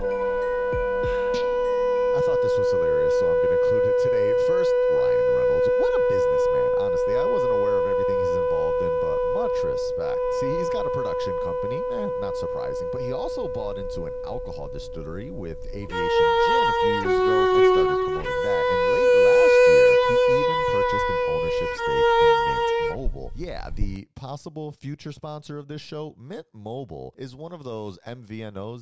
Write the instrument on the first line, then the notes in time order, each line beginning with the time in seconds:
violin
0.00 B4
15.90 A#4
17.04 F#4
18.24 B4
21.76 A#4